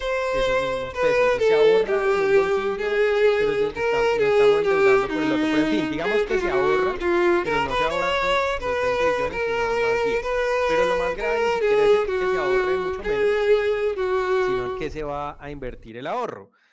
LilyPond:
\new Staff \with { instrumentName = "violin" } { \time 4/4 \tempo 4 = 129 c''2 b'4 a'4 | g'2 gis'2 | ais'4 gis'4 g'4 dis'4~ | dis'4 gis'8 fis'16 f'16 fis'4 f'4 |
ais'8 b'8 cis''4. b'4. | ais'2 b'2 | ais'4 gis'4 fis'2 | gis'2 fis'2 | }